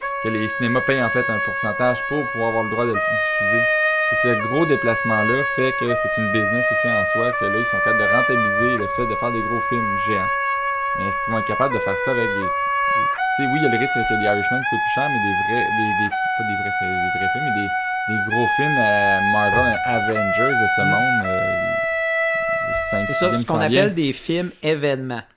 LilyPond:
\new Staff \with { instrumentName = "trumpet" } { \time 4/4 \tempo 4 = 82 cis''1 | dis''2 cis''2 | dis''2 d''2 | cis''1 |
b'4 cis''4 fis''2 | gis''2 fis''2~ | fis''4 gis''2 fis''8 e''8 | fis''4 e''2. | }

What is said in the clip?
que les cinémas payent en fait un pourcentage pour pouvoir avoir le droit de le diffuser. C'est ce gros déplacement-là fait que c'est une business aussi en soi, que là, ils sont capables de rentabiliser le fait de faire des gros films géants. Mais est-ce qu'ils vont être capables de faire ça avec des. des- Tu sais, oui, il y a le risque qu'il y ait des Irishmen qui coûtent plus cher, mais des vrais. Des, des, pas des vrais, des vrais films, mais des, des gros films à Marvel, Avengers de ce Mm. monde. euh, le 5 C'est ça, ce qu'on appelle des films événements.